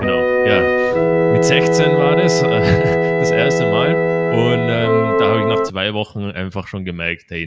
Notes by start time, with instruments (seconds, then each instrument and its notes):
0.00 tuba B3, trombone B3, horn F#4, trumpet D#5
0.90 tuba E3, horn G#4, trumpet E5
4.77 tuba A3, trombone C4, horn A4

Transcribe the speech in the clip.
Genau, ja. ja. Mit 16 war das äh, das erste Mal und ähm, da habe ich nach zwei Wochen einfach schon gemerkt, hey,